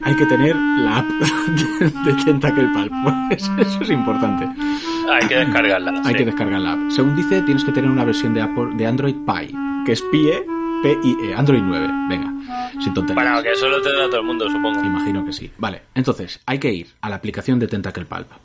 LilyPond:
\new Staff \with { instrumentName = "clarinet" } { \time 4/4 \tempo 4 = 125 dis'4 d'4 dis'2 | cis'4 d'4 c'4 g4 | c'4. d'8 e'4 d'4 | cis'4 d'2.~ |
d'2.~ d'8. cis'16~ | cis'8. fis'4 e'2 cis'16~ | cis'2 b8 cis'8 d'4 | g'4 fis'8 e'8 d'2 | }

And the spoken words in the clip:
Hay que tener la app de, de Tentacle Pulp. Pues eso es importante. Hay que descargarla. Hay sí. que descargar la app. Según dice, tienes que tener una versión de, Apple- de Android Pie. que es PIE, P-I-E, Android 9. Venga, sin tonterías. Bueno, que eso lo tendrá todo el mundo, supongo. Imagino que sí. Vale, entonces hay que ir a la aplicación de Tentacle Pulp,